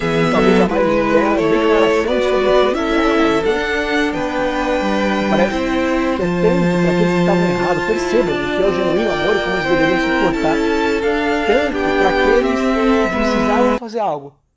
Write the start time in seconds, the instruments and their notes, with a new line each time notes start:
0.00 cello E3, viola B3, violin G#4 E5
0.33 cello F#3, violin A4
0.67 cello G#3, viola E4, violin B4
1.34 cello A3, violin A4 C#5
2.07 cello B3, viola F#4, violin B4 D5
2.74 cello C#4, viola E4, violin A4 E5
3.45 viola D4, cello D4, violin F#5
4.12 cello B3, violin B4 G5
4.80 cello G3
5.50 cello C4, viola E4, violin C5
6.20 cello F3, viola F4, violin A5
7.59 cello F4
7.94 cello E4
8.27 cello D4, violin D5
8.62 cello C4
8.96 cello A#3, violin G5
9.63 cello C4, viola E4, violin C5
10.02 violin A#4
10.32 cello C#4, violin A4 A5
11.01 cello D4, viola D4, violin F5
11.71 cello B3, violin G4 G5
12.38 viola C4, cello C4, violin E5
12.74 violin A4
13.11 cello G#3, viola B3, violin B4